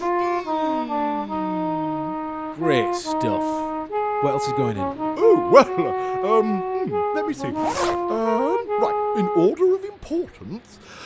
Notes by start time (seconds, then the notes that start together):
0.00 F4
0.43 D#4
0.86 D4
1.26 D#4
2.57 F4
3.02 D#4
3.89 G#4
4.72 C#4
4.95 D#4
5.17 F4
5.63 F#4
6.88 G#4
7.35 C#4
7.51 D#4
7.75 F4
8.22 A#4
8.64 G#4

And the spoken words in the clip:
Mm. Great stuff. What else is going in? Oh, well, um, hmm, let me see. Um, right, in order of importance,